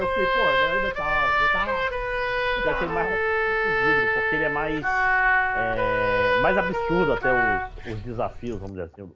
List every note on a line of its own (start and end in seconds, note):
0.00 0.94 C5
0.94 1.66 D5
1.66 1.90 C5
1.90 2.86 B4
2.88 4.80 A4
4.81 5.76 F#4
5.76 6.72 B4
6.72 7.20 A#4
7.21 7.69 F#4